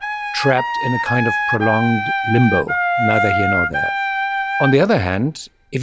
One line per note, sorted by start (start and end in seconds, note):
0.00 0.53 G#5
0.56 1.05 A#5
1.05 1.58 G#5
1.59 2.65 G5
2.67 3.73 F5
3.73 4.79 G5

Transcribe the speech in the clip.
trapped in a kind of prolonged limbo neither here nor there. On the other hand, if